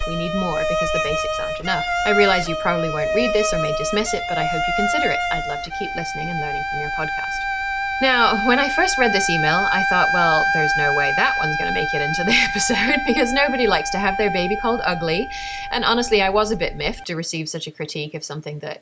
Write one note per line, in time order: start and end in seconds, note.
0.00 1.60 D#5
1.64 2.45 F5
2.45 4.04 D#5
4.04 5.66 F5
5.69 17.04 G5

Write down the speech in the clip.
We need more because the basics aren't enough. I realize you probably won't read this or may dismiss it, but I hope you consider it. I'd love to keep listening and learning from your podcast. Now, when I first read this email, I thought, well, there's no way that one's going to make it into the episode because nobody likes to have their baby called ugly. And honestly, I was a bit miffed to receive such a critique of something that